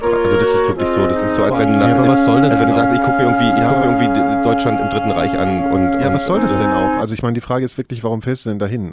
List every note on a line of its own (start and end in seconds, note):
0.00 0.74 A#3
0.00 0.37 F4
0.00 0.74 A#4
0.00 0.74 C#5
0.37 0.75 F#4
0.74 1.48 C4
0.74 1.12 F4
0.74 7.02 G#4
0.74 1.50 D#5
1.12 1.49 D#4
1.48 2.96 C#4
1.48 6.31 C#4
1.48 6.31 F5
2.96 5.55 C#3
5.56 6.30 C#4
6.30 7.02 C4
6.30 7.02 D#4
6.30 7.02 G#5